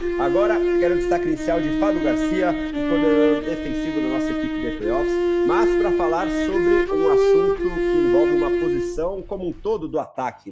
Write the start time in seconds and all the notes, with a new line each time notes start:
0.00 F4
1.35 D#4
2.73 D4
3.41 D#4
4.82 F4
6.17 D#4
6.52 F4
6.87 G4
7.58 F4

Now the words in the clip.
Agora, quero destaque inicial de Fábio Garcia, o coordenador defensivo da nossa equipe de playoffs, mas para falar sobre um assunto que envolve uma posição como um todo do ataque,